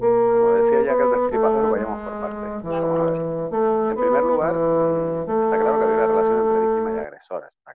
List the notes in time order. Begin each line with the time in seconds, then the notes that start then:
0.00 A#3
0.85 B3
1.30 A3
1.74 G#3
2.62 E3
3.50 A3
3.94 B3
4.40 E3
5.26 A3